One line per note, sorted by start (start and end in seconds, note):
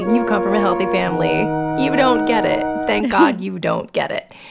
0.00 1.03 A#3
0.00 1.01 F4
0.00 3.00 A#4
0.00 1.00 C#5
1.03 2.01 D#3
1.03 3.00 D#4
1.03 3.00 F#5
2.01 3.00 D#4